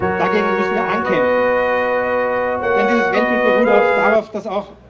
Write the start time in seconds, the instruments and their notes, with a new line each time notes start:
0.00 tuba F#3, trombone F#4, horn A#4, trumpet C#5
1.02 tuba B3, horn B4, trumpet D#5
2.58 tuba A#3, horn C#5, trumpet F#5
3.13 tuba B3, horn B4, trumpet D#5
3.64 tuba A#3, trombone G#4, trumpet F5
3.90 tuba G#3